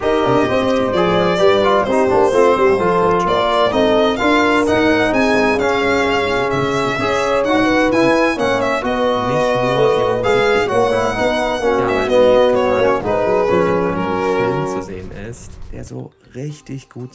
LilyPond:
<<
  \new Staff \with { instrumentName = "violin" } { \time 4/4 \tempo 4 = 129 dis''2 d''2 | c''2. d''4 | dis''4 f''4 fis''4 gis''4 | f''2 e''2 |
fis''4 gis''4 fis''8 e''8 dis''4~ | dis''2 f''4 fis''4~ | fis''4. e''8 dis''4 cis''4 | b'2 ais'2 | }
  \new Staff \with { instrumentName = "horn" } { \time 4/4 ais'4 c''2 b'4 | g'4 f'8 g'8 a'4 ais'4 | a'4 ais'2 gis'4~ | gis'2. cis''4~ |
cis''8 b'4. cis''4 b'4~ | b'2. cis''4 | b'4 fis'2. | gis'2 fis'2 | }
  \new Staff \with { instrumentName = "trombone" } { \time 4/4 g'2 gis'4 g'8 f'8 | dis'8 d'8 c'4 f'2 | dis'4 f'4 dis'2 | cis'2. gis'4 |
fis'4 e'4 cis'4 fis'4~ | fis'2 gis'4 fis'8 e'8 | dis'4 cis'4 b4. cis'8 | dis'4 cis'2. | }
  \new Staff \with { instrumentName = "tuba" } { \time 4/4 dis'8 d'8 c'4 f4 g4 | c'8 ais8 a8 g8 f4 ais4 | c'4 d'4 dis'4 c'4 | cis'2 cis4 cis'4 |
dis'4 e'4 ais4 b4~ | b4 a4 gis4 ais4 | b4 ais4 b4. ais8 | gis8 fis8 f4 fis2 | }
>>